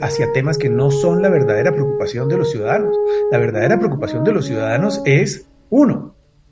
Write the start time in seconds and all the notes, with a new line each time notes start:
0.00 A#4
0.44 G#4
2.16 A#4
2.56 G#4
3.51 F4
3.95 D#4
4.38 C#4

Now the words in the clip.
hacia temas que no son la verdadera preocupación de los ciudadanos. La verdadera preocupación de los ciudadanos es, uno,